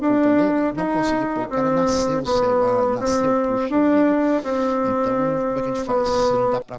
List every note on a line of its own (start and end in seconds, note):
0.00 0.73 D4
0.76 1.49 D#4
1.49 2.23 C4
2.25 2.98 B3
2.99 3.70 C4
3.70 4.43 D4
4.43 5.86 C4
5.86 6.60 B3